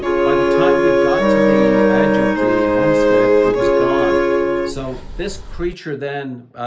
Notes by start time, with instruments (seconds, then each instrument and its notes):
0.00 bassoon C#3, clarinet F4, viola G#4, violin C#5
1.18 bassoon G3, clarinet D#4, viola A#4
2.35 bassoon G#3, viola G#4, violin C5
3.54 bassoon C#3, clarinet F4, violin C#5